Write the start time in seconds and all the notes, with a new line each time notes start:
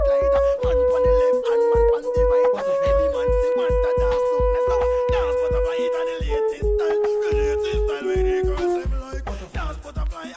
0.00 C#5
0.58 B4
1.43 A#4
2.03 B4
2.57 C#5
3.13 B4
6.28 A4
6.59 G#4
8.00 F#4
8.57 F4